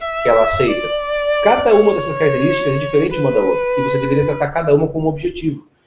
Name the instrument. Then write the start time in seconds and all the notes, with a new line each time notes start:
violin
0.00 E5
0.67 D5
1.70 C#5
3.10 B4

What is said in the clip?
que ela aceita. Cada uma dessas características é diferente uma da outra e você deveria tratar cada uma como objetivo,